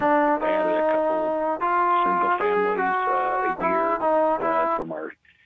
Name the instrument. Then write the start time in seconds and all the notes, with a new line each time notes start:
trombone
0.00 D4
0.40 D#4
1.60 F4
2.40 G#4
2.77 F#4
3.60 E4
4.00 D#4
4.41 E4